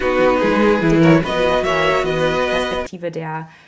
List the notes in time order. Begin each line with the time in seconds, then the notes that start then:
0.00 B3 D#4 F#4 B4
0.39 G#3 G#4
0.81 E3 E4
0.99 A#4 C#5
1.21 B3 F#4 B4 D#5
1.63 A#3 C#5 E5
2.02 B3 B4 D#5